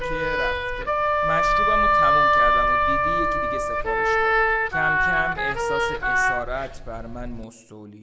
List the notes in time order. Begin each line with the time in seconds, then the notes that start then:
0.00 B4
0.86 D5
3.84 A4
4.71 F#4
5.36 G#4
5.55 A#4
6.01 F#4